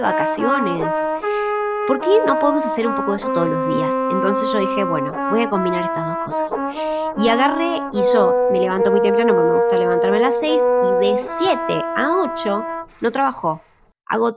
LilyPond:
\new Staff \with { instrumentName = "trombone" } { \time 4/4 \tempo 4 = 149 dis'4 cis'4 dis'4 gis'4~ | gis'4 dis'2 cis'4 | c'1~ | c'8. cis'4 e'2 dis'16~ |
dis'16 cis'8 dis'4 cis'2 b16~ | b4.~ b16 ais2~ ais16~ | ais2 b2 | e'1 | }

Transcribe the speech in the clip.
vacaciones. ¿Por qué no podemos hacer un poco de eso todos los días? Entonces yo dije, bueno, voy a combinar estas dos cosas. Y agarré y yo me levanto muy temprano porque me gusta levantarme a las 6 y de 7 a 8 no trabajo. Hago